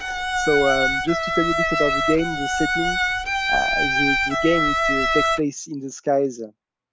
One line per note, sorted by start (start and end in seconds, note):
0.00 1.07 F#5
1.07 2.16 E5
2.18 3.25 F#5
3.25 4.30 G5
4.30 5.39 E5